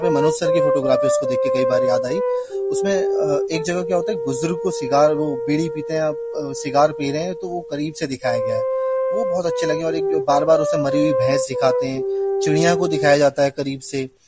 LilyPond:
\new Staff \with { instrumentName = "horn" } { \time 4/4 \tempo 4 = 146 ais'4 c''4 d''4 c''4~ | c''4 b'4 g'2~ | g'8 a'8 ais'2.~ | ais'1~ |
ais'1 | c''2. b'4 | g'4 c''8 d''4 c''4. | b'4 g'2. | }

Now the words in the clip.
पे मनोज सर की फोटोग्राफी उसको देख के कई बार याद आई। उसमें एक जगह क्या होता है बुज़ुर्ग को सिगार, वो बीड़ी पीते हैं सिगार पी रहे हैं तो वो करीब से दिखाया गया है। वो बहुत अच्छे लगे और एक बार बार उसे मरी हुई भैंस दिखाते हैं, चिड़िया को दिखाया जाता है करीब से